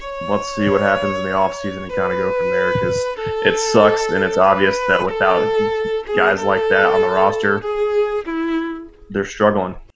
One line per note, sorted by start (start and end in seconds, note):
0.00 1.89 C#5
1.89 3.16 B4
3.16 4.43 A4
4.44 5.07 B4
5.08 6.03 A4
6.07 6.36 G#4
6.36 7.61 A4
7.61 8.25 G#4
8.25 8.89 E4